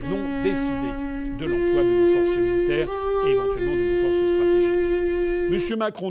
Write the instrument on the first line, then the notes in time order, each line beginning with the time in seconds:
viola
0.02 C#4
1.44 F4
2.86 G4
3.57 F4